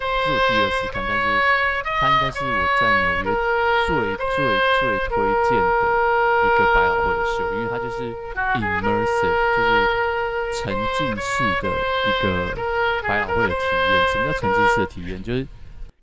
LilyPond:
\new Staff \with { instrumentName = "oboe" } { \time 4/4 \tempo 4 = 129 c''2 cis''2 | dis''4 cis''2 ais'4~ | ais'4 c''2 ais'4~ | ais'1~ |
ais'2 fis'8 gis'8 ais'4~ | ais'2. c''4 | cis''4 c''2 ais'4 | gis'8 ais'8 c''2 ais'4 | }